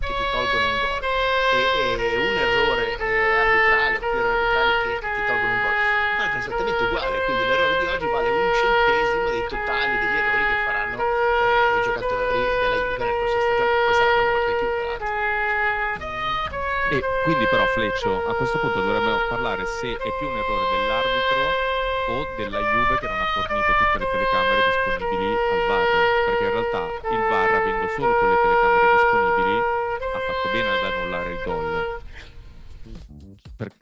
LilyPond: \new Staff \with { instrumentName = "oboe" } { \time 4/4 \tempo 4 = 60 cis''4 c''4 ais'4 a'4 | ais'4 gis'4. ais'8 c''4 | ais'4. gis'4. ais'4 | b'4 ais'2 gis'4 |
dis''8 cis''8 c''4 ais'2 | c''2~ c''8 d''8 dis''8 d''8 | c''4 ais'2 a'4 | ais'2 c''4. ais'8 | }